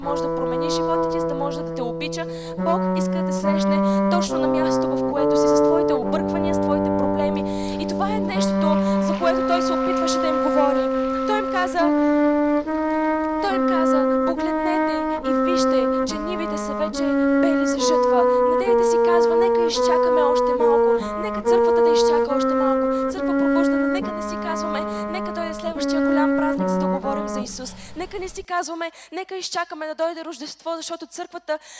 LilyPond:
\new Staff \with { instrumentName = "bassoon" } { \time 4/4 \tempo 4 = 70 e2. fis4 | g4 c4 d4 g,4~ | g,4.~ g,16 g4 c'4~ c'16~ | c'4.~ c'16 d'4 dis'4 c'16~ |
c'8. dis'4 c'4 gis4 cis'16~ | cis'8. b4 ais4~ ais16 b4 | ais8 gis8 ais4 c'4 cis'4 | gis2 cis'4 fis8 gis8 | }